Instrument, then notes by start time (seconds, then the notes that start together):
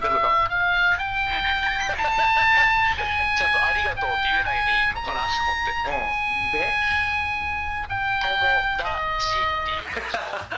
oboe
0.00 E5
0.49 F5
0.97 G5
1.97 A5
2.97 G#5
3.96 G5
4.45 G#5
4.94 A#5
5.91 G#5
7.89 G5
8.83 D#5